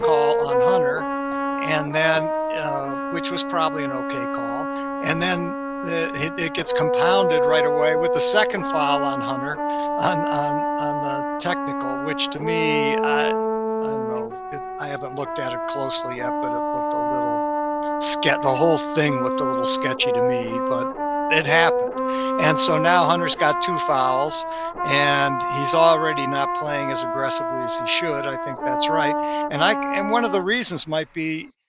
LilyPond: \new Staff \with { instrumentName = "trombone" } { \time 4/4 \tempo 4 = 63 ais8 b8 cis'4 dis'4 cis'4~ | cis'2. b4~ | b4 cis'4 d'2 | cis'4 a2 fis'4 |
e'4 d'2. | c'4 b8 c'8 d'8 b8 c'4~ | c'8 f'4 e'8 f'2 | e'2 d'4 cis'4 | }